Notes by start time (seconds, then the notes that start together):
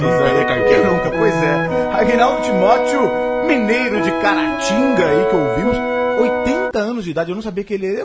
0.00 B3 F#4 B4 D#5
0.30 A3
0.40 B3
0.57 G#3 B3
0.87 F#3
1.12 E3 E4 G#5
1.66 B3 D#4 F#5
3.92 E4 G#5
4.21 D#4
4.49 C#4 C#5
4.76 B3
5.05 A3 F#5
5.62 B3 B4
6.16 D#4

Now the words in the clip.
Quem nunca, aí. né, Caio Quem Quero? nunca, pois é. Agnaldo Timóteo, mineiro de Caratinga aí que ouvimos. 80 anos de idade, eu não sabia que ele é.